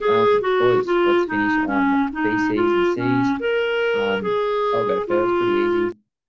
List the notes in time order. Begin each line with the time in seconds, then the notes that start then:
0.00 G#4
0.41 F#4
0.85 F4
1.26 D#4
1.67 C#4
2.12 D#4
2.54 F4
2.96 C#4
3.39 A#4
4.22 G#4
5.07 F4